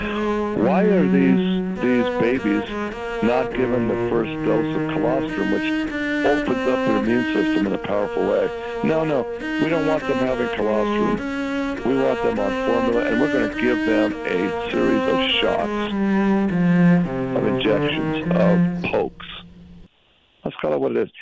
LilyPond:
\new Staff \with { instrumentName = "cello" } { \time 4/4 \tempo 4 = 102 gis4 fis2 b4 | ais8 gis8 ais4 ais,4 dis4~ | dis4 dis'4 d'4 c'4 | dis'4 ais2. |
dis'8 cis'8 c'8 ais8 gis4 cis'4 | ais4 c'4 d'4 dis'4 | ais4 c'4 ais8 gis8 g4 | f4 c4 d8 dis8 f4 | }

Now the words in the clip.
Why are these these babies not given the first dose of colostrum, which opens up their immune system in a powerful way? No, no, we don't want them having colostrum. We want them on formula, and we're going to give them a series of shots of injections, of pokes. Let's call it what it is.